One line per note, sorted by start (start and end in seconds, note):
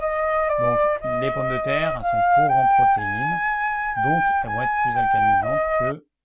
0.00 0.48 D#5
0.48 0.97 D5
1.00 1.98 D#5
2.01 2.48 F5
2.48 2.97 G5
2.97 3.95 G#5
3.95 4.44 G5
4.46 4.95 G#5
4.95 5.42 G5
5.42 5.91 D#5